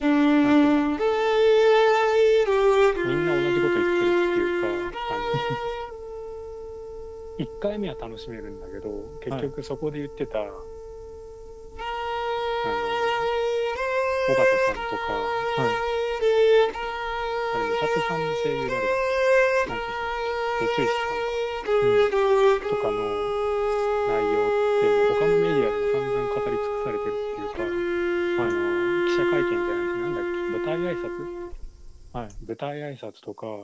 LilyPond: \new Staff \with { instrumentName = "violin" } { \time 4/4 \tempo 4 = 61 d'4 a'4. g'8 f'4~ | f'4 ais'4 a'2~ | a'1 | ais'2 c''4 ais'4~ |
ais'8 a'8 ais'2 c''4 | ais'2 gis'8 g'8 gis'4~ | gis'1 | f'1 | }